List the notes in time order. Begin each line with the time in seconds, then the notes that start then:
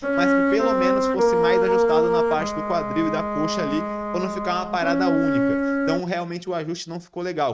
0.02 C#4
0.58 C4
1.17 A#3
2.37 G#3
4.80 C#4